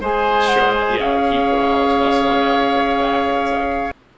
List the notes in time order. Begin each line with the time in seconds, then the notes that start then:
0.00 G#3 G#4 C5 G#5
0.46 F#5
0.73 G#5
0.98 C#4 C#5 F5